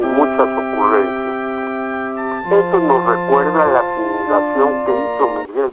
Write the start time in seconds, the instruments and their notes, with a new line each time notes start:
0.00 tuba C4, trombone G4, horn E5, trumpet G5
2.15 trumpet A5
2.43 tuba F3, trombone F4, horn C5
3.65 tuba F4
3.95 tuba E4
4.25 tuba D4, horn D5
4.54 tuba C4
4.87 tuba A#3, trumpet A#5